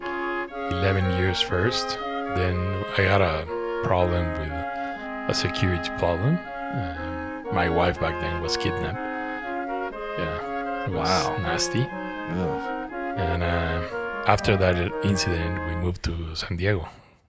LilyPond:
<<
  \new Staff \with { instrumentName = "flute" } { \time 4/4 \tempo 4 = 121 cis''4 f''4 g''4 gis''8 g''8 | f''4 dis''2 cis''4 | dis''4 f''4 dis''2~ | dis''4 f''4 gis''4 fis''4 |
gis''4 fis''2 f''4 | dis''4 f''4 fis''4 gis''4~ | gis''4 fis''4 f''4 dis''4 | cis''4 dis''4 cis''4 c''4 | }
  \new Staff \with { instrumentName = "oboe" } { \time 4/4 gis'4 cis''2 dis''4~ | dis''8 cis''8 c''2 ais'4 | gis'1~ | gis'2. cis''4 |
c''4 cis''4 gis'4. ais'8 | c''4 cis''8 c''8 cis''2 | c''4 ais'4 gis'8 ais'8 c''4 | f'4 g'8 gis'8 ais'8 g'8 gis'4 | }
  \new Staff \with { instrumentName = "clarinet" } { \time 4/4 f'4 gis'4 ais'4 gis'4~ | gis'2. f'4 | dis'4 cis'4 c'2~ | c'4 cis'4 dis'4 cis'4 |
f'2 dis'4 f'8 fis'8 | gis'2 cis'8 dis'8 f'4 | dis'4 cis'8 dis'8 f'8 g'8 gis'4 | ais'4 ais4 dis'2 | }
  \new Staff \with { instrumentName = "bassoon" } { \time 4/4 cis4 cis'4 c'8 ais8 c'4 | cis'4 gis2 ais4 | c'4 cis'4 gis2~ | gis4 cis'4 c'4 ais4 |
gis4 ais4 c'4 cis'4 | gis4 cis'4 ais4 f4 | fis8 gis8 ais8 c'8 cis'4 c'4 | ais8 gis8 g8 f8 dis4 gis4 | }
>>